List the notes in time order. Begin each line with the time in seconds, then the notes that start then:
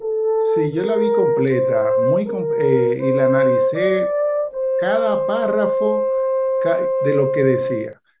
0.00 A4
0.72 A#4
1.48 C5
2.25 A#4
2.98 C5
3.74 D5
4.53 C5